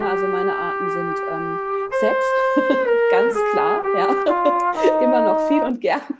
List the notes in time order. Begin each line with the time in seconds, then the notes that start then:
0.00 G4
1.91 C5
2.86 A#4
3.34 G#4
3.83 G4
4.29 F4
4.75 D#4